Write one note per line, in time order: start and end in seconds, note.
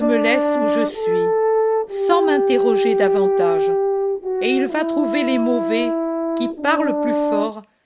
0.00 0.93 D4
0.94 1.87 A4
1.88 4.22 G4
4.22 4.68 F#4
4.68 6.56 E4
6.57 7.50 D4